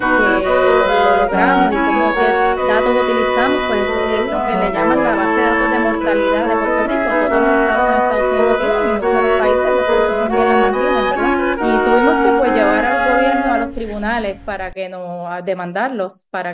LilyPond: <<
  \new Staff \with { instrumentName = "flute" } { \time 4/4 \tempo 4 = 140 b'8 cis''8 dis''4 f''4 fis''4 | gis''4 fis''4 dis''2~ | dis''2 e''4. d''8 | cis''2 b'4 cis''8 dis''8 |
e''2 dis''2 | e''4 fis''8 e''8 dis''4. e''8 | fis''4 gis''2 fis''4~ | fis''2 f''2 | }
  \new Staff \with { instrumentName = "oboe" } { \time 4/4 fis'4 b'2 ais'4 | cis''2 b'2~ | b'2. a'8 gis'8 | a'2 b'4 a'4 |
gis'4 fis'2 b'4~ | b'4 cis''4 b'2 | cis''4 dis''4 cis''8 b'8 ais'4~ | ais'4 gis'2. | }
  \new Staff \with { instrumentName = "clarinet" } { \time 4/4 dis'8 e'8 fis'4 gis'4 cis'4 | e'4 fis'2.~ | fis'2 b4 e'4~ | e'1~ |
e'8 dis'8 cis'4 b4 fis'4 | gis'4 fis'2 gis'4 | fis'2 f'4 fis'4 | cis'4 dis'4 cis'2 | }
  \new Staff \with { instrumentName = "bassoon" } { \time 4/4 b,4 b8 ais8 gis4 fis4 | cis'8 b8 ais4 b2 | b,4 a4 gis8 fis8 e4 | a2 gis4 a8 b8 |
cis'8 b8 ais4 b4. ais8 | gis4 ais4 b4 ais8 gis8 | ais4 b4 cis'4 dis'4 | ais4 c'4 cis'2 | }
>>